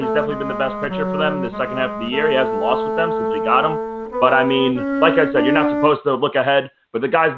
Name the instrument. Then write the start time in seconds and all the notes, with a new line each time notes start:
bassoon
0.00 A3
0.27 G#3
0.88 F#3
1.51 G#3
2.10 A3
4.11 B3
4.73 C#4
5.33 D4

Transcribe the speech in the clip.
He's definitely been the best pitcher for them the second half of the year. He hasn't lost with them since we got him. But I mean, like I said, you're not supposed to look ahead, but the guy's